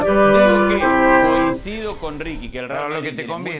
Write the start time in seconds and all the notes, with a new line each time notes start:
0.00 G4 D5
0.06 G3 B4
0.44 F4
0.79 C3 E4 G4 C5